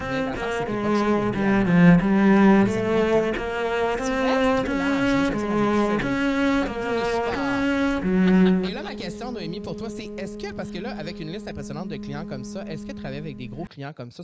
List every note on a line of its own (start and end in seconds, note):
0.00 0.32 C4
0.36 0.66 A#3
0.66 1.33 G#3
1.34 1.65 G3
1.65 1.99 F3
2.00 2.66 G3
2.66 3.33 A3
3.36 3.98 A#3
3.98 4.65 C4
4.66 5.32 C#4
5.32 5.99 G#3
6.02 6.66 C#4
6.66 7.33 A#3
7.35 8.01 C#4
8.02 8.67 F#3
8.67 13.67 G#3